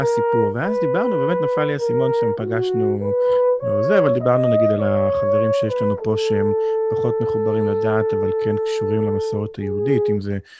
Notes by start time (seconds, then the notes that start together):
0.00 A#4
0.62 B4
1.78 A#4
2.38 F#4
3.00 B4
3.59 C#5
4.20 D#5
4.78 C#5
5.68 B4
5.98 A4
9.59 G#4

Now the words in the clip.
הסיפור, ואז דיברנו, באמת נפל לי האסימון שם, פגשנו, לא זה, אבל דיברנו נגיד על החברים שיש לנו פה שהם פחות מחוברים לדעת, אבל כן קשורים למסורת היהודית, אם זה